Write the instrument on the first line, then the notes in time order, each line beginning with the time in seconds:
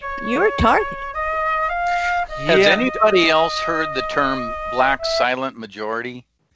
flute
0.01 C#5
1.14 D#5
1.69 F5
2.28 D#5
4.98 E5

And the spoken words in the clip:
you're a target. Has anybody else heard the term black silent majority?